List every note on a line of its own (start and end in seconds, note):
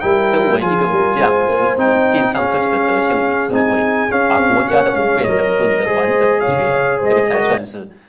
0.00 0.61 G3
0.00 0.59 E4
0.00 0.61 A#4
0.00 0.58 G5
0.60 0.90 F3
0.60 1.76 F4
0.60 0.87 G#4
0.60 1.77 G#5
0.87 1.17 G3
0.87 1.16 A#4
1.17 1.46 G#3
1.17 2.33 C5
1.48 1.76 A#3
1.76 2.34 C4
1.76 2.35 D#4
1.76 2.34 G5
2.34 3.50 C#4
2.34 4.66 G#4
2.34 3.50 F5
3.50 4.09 C4
3.50 4.09 D#4
3.50 4.11 G#5
4.09 5.25 C#4
4.09 4.36 C#4
4.09 4.68 F5
4.36 4.65 C4
4.66 4.96 A#3
4.66 5.82 C#5
4.66 4.95 F#5
4.95 5.25 G#3
4.95 5.24 F5
5.24 5.85 F#3
5.24 5.85 A#4
5.24 6.40 D#5
5.85 6.44 G#3
5.85 7.31 G#4
5.85 6.40 C5
6.40 6.98 C#5
6.40 6.98 F5
6.47 7.01 C#3
6.98 7.58 G#3
6.98 7.27 C5
6.98 7.58 D#5
7.30 7.58 F#4
7.30 7.58 A#4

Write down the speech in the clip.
身为一个武将啊，时时尽上自己的德性与智慧，把国家的武备整顿得完整无缺呀，这个才算是